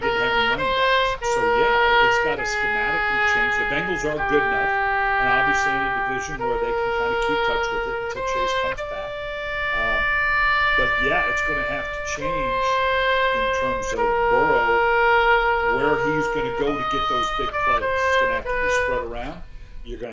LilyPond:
\new Staff \with { instrumentName = "oboe" } { \time 4/4 \tempo 4 = 101 ais'4 c''4 ais'2 | gis'2. g'4~ | g'2~ g'8. ais'4~ ais'16~ | ais'4.~ ais'16 c''4 d''4~ d''16~ |
d''1~ | d''8 c''2. ais'8~ | ais'1 | dis''4. d''8 c''4 b'4 | }